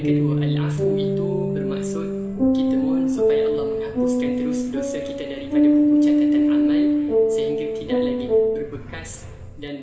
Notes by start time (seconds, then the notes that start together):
0.00 D3
0.77 G3
2.39 C4
3.16 A3
3.94 B3
4.73 C#4
5.50 D4
7.08 A3
7.89 B3
8.28 A3